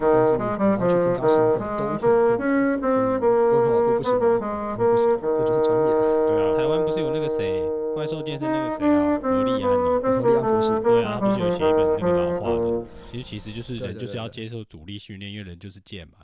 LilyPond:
\new Staff \with { instrumentName = "bassoon" } { \time 4/4 \tempo 4 = 150 dis4 gis8 g8 f4 dis4 | gis4 ais4 cis'4 c'4 | ais2 b8 ais8 gis4 | ais4 dis2.~ |
dis1~ | dis4 dis'4 d'4 c'4 | b4 c'8 ais8 a4 ais8 gis8 | g8 f8 dis4 f4 ais,4 | }